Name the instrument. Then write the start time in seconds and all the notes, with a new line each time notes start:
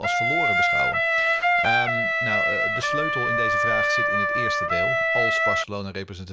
trumpet
0.03 F5
0.93 E5
1.42 F5
1.64 G5
1.87 E5
2.81 D5
4.69 E5